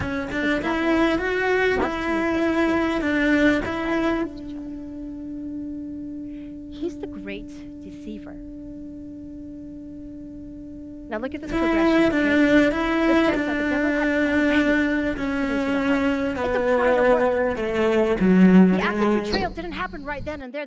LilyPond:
\new Staff \with { instrumentName = "cello" } { \time 4/4 \tempo 4 = 99 cis'8 d'8 e'4 fis'4 e'4~ | e'4 d'4 e'4 d'4~ | d'1~ | d'1~ |
d'2. e'4 | d'4 e'4 d'2~ | d'4 cis'2 b4~ | b4 a4 fis4 gis4 | }